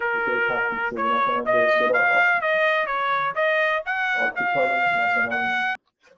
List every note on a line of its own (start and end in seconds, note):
0.00 0.95 A#4
0.96 1.44 C#5
1.45 1.93 D#5
1.93 2.41 F5
2.41 2.86 D#5
2.86 3.34 C#5
3.35 3.83 D#5
3.85 4.33 F#5
4.35 5.30 F5
5.30 5.75 F#5